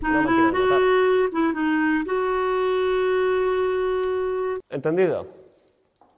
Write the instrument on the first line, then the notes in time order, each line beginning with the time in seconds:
clarinet
0.02 D#4
0.26 E4
0.52 F#4
1.31 E4
1.53 D#4
2.05 F#4